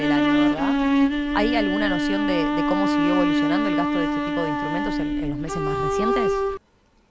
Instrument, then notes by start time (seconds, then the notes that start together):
viola
0.00 D4
0.57 C#4
1.10 D4
5.48 G4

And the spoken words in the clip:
del año, ¿verdad? ¿Hay alguna noción de, cómo siguió evolucionando el gasto de este tipo de instrumentos en, los meses más recientes?